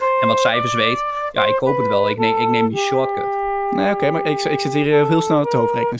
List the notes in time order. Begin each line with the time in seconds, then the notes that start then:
0.00 C5
0.52 D5
1.35 C5
1.64 B4
2.15 A4
2.70 G4
4.88 A4
5.40 A#4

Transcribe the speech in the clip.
En wat cijfers weet. Ja, ik koop het wel. Ik neem, ik neem die shortcut. Nee, oké. maar ik, ik zit hier heel snel te hoofdrekenen.